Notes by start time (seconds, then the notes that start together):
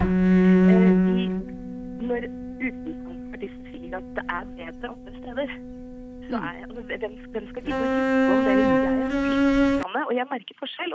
0.00 F#3
1.39 B3
7.69 C4
9.10 C#4